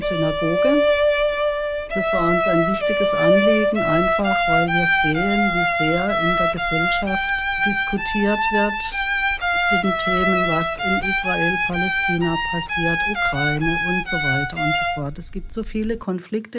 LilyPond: \new Staff \with { instrumentName = "violin" } { \time 4/4 \tempo 4 = 128 d''1 | e''2 d''2 | e''4 f''4 g''4 f''4~ | f''4 e''4 f''4 g''4~ |
g''4 a''2 g''4 | f''4 e''2 f''8 g''8 | gis''4 g''4 ais''4 gis''4 | f''8 fis''8 gis''4 fis''4 f''4 | }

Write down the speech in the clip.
Synagoge. Das war uns ein wichtiges Anliegen, einfach weil wir sehen, wie sehr in der Gesellschaft diskutiert wird zu den Themen, was in Israel, Palästina passiert, Ukraine und so weiter und so fort. Es gibt so viele Konflikte